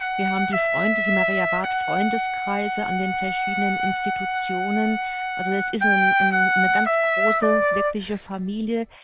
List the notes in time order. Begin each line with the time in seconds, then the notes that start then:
0.00 F#5
0.52 E5
1.63 F#5
5.80 G5
6.32 F#5
6.86 E5
7.41 D5